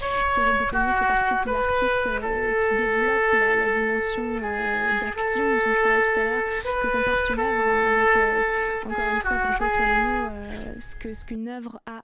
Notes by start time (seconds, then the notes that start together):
0.00 C#5
0.72 F#4
1.46 B4
2.22 A4
4.41 G#4
5.15 A4
6.64 B4
7.36 A4
8.89 G#4
9.24 F#4
9.59 G#4